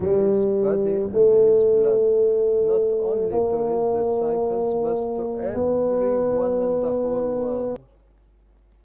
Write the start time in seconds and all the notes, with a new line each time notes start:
0.00 G3
1.12 A3
3.31 A#3
5.54 B3